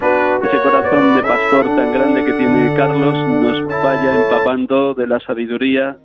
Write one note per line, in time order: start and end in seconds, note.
0.00 0.42 B3
0.00 0.40 D4
0.00 0.43 F#4
0.00 0.41 B4
0.40 0.83 A#3
0.40 1.22 F#4
0.40 0.83 C#5
0.40 1.00 C#5
0.83 1.20 B3
0.83 1.23 D5
1.00 1.20 B4
1.20 1.61 C#4
1.20 1.64 E4
1.20 4.08 A4
1.20 1.62 E5
1.62 3.68 D4
1.62 2.46 D4
1.62 3.66 F#5
2.47 3.26 D3
3.26 3.66 D4
3.66 4.07 C#4
3.66 4.48 E4
3.66 4.48 A5
4.08 4.48 A3
4.08 4.48 C#5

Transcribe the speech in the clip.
ese corazón de pastor tan grande que tiene Carlos nos vaya empapando de la sabiduría